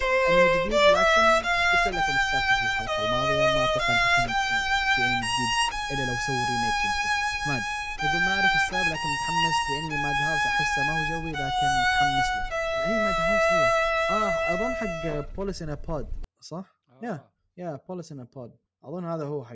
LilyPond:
\new Staff \with { instrumentName = "violin" } { \time 4/4 \tempo 4 = 126 c''4. d''8 e''4 f''4 | g''2 dis''2 | f''4 g''2 ais''4 | gis''1~ |
gis''8. g''4. gis''8 ais''4~ ais''16~ | ais''8. gis''2. fis''16~ | fis''2~ fis''16 e''4.~ e''16~ | e''1 | }